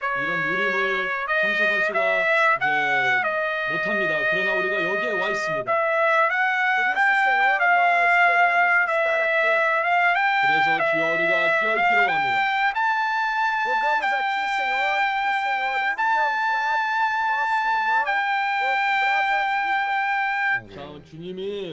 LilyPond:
\new Staff \with { instrumentName = "trumpet" } { \time 4/4 \tempo 4 = 93 cis''2 dis''4 e''4 | fis''4 dis''2.~ | dis''8. e''4 fis''4 g''4 f''16~ | f''4.~ f''16 e''4. f''8 g''16~ |
g''8. e''4. f''8 g''4 a''16~ | a''4.~ a''16 g''2~ g''16~ | g''8. a''2.~ a''16 | g''1 | }